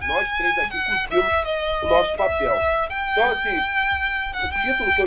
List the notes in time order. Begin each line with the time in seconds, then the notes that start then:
0.00 G#5
0.70 F#5
1.10 E5
1.44 D#5
2.18 E5
2.89 G5
4.32 F#5
4.51 G5